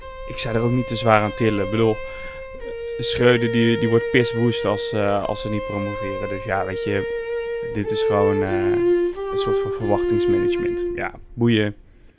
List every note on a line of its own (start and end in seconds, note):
0.00 2.60 C5
2.60 5.21 A#4
5.22 6.51 C5
6.51 7.81 A#4
7.83 8.47 A4
8.47 9.12 F4
9.15 9.80 G4
9.80 11.10 F4